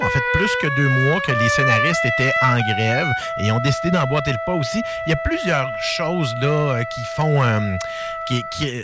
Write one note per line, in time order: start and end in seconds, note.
0.00 0.63 B4
0.63 1.28 C#5
1.28 1.91 D5
1.91 2.55 E5
2.58 3.21 F#5
3.21 8.69 E5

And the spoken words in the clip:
en fait, plus que deux mois que les scénaristes étaient en grève et ont décidé d'emboîter le pas aussi. Il y a plusieurs choses, là, euh, qui font, euh, qui, qui,